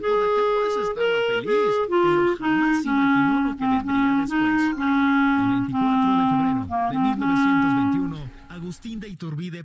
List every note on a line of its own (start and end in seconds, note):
0.00 0.95 G#4
0.96 1.44 A#4
1.44 1.88 G#4
1.88 2.36 F4
2.39 2.82 D#4
2.82 3.54 C#4
3.58 3.81 C4
3.83 4.27 C#4
4.27 4.74 D#4
4.75 5.69 C#4
5.69 6.65 C4
6.68 6.91 A#3
6.91 7.15 C4
7.16 8.12 C#4